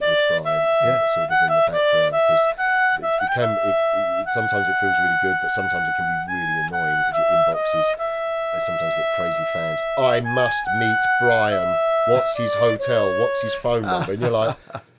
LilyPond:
\new Staff \with { instrumentName = "clarinet" } { \time 4/4 \tempo 4 = 141 d''4 e''2 fis''8 e''8 | d''4 e''4 fis''4 e''8 fis''16 g''16 | e''2 fis''2~ | fis''2~ fis''8. gis''4 fis''16~ |
fis''8. e''4 dis''4 e''4~ e''16~ | e''1 | gis''4 fis''2 e''4~ | e''4 d''4 cis''2 | }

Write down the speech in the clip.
with Brian. Yeah. are sort of in the background because it, it can it, it sometimes it feels really good, but sometimes it can be really annoying because your inbox is. I sometimes get crazy fans. I must meet Brian. What's his hotel? What's his phone number? And you're like,